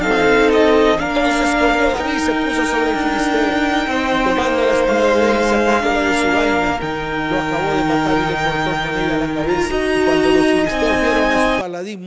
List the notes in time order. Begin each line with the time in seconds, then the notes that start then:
0.00 C4 D#4 A4 F5
0.52 D#5
0.97 A#3 D4 A#4 F5
1.96 D#4 G5
2.94 D4
3.87 C4 C5
4.39 A#3
4.86 G#3 F5
5.80 A#3 D4 A#4
6.80 D#3 D#4 G5
9.45 F4 A#5
9.68 D#4 F#4 D#5
10.66 C4 D#4 G#5